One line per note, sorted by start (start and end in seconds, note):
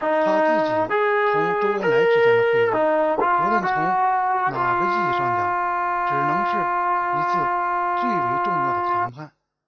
0.01 0.89 D#4
0.89 1.80 G#4
1.82 2.72 A#4
2.72 3.18 D#4
3.20 3.62 F4
3.62 4.53 F#4
4.54 9.09 F4